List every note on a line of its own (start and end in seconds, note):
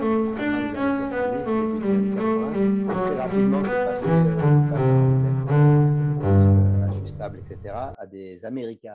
0.00 0.37 A3
0.38 0.74 D4
0.74 1.11 C#4
1.11 1.46 B3
1.46 1.81 A3
1.81 2.18 G3
2.18 2.52 A3
2.52 2.89 G3
2.92 3.29 F#3
3.29 3.66 G3
3.66 4.03 B3
4.05 4.40 E3
4.40 4.76 D3
4.76 5.48 C3
5.48 6.21 D3
6.21 6.94 G2